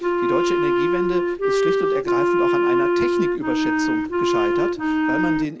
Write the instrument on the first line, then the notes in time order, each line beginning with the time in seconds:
clarinet
0.00 F4
1.38 G4
2.04 F4
3.38 D#4
4.09 F4
4.76 D#4